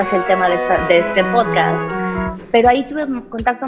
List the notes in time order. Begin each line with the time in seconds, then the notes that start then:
0.00 A#3 F#4 C#5 F#5
0.25 E5
0.46 B3 B4 D#5
0.72 A#3
0.92 G#3 E4 E5
1.15 F#3 F#4 D#5
1.42 E3 G#4 C#5
1.87 F#3 F#4 A#4
2.13 E4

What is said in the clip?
es el tema de, de este podcast, pero ahí tuve contacto